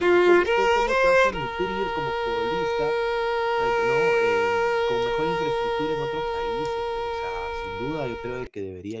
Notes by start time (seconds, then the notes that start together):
0.00 F4
0.45 A#4
0.87 C5
1.33 A#4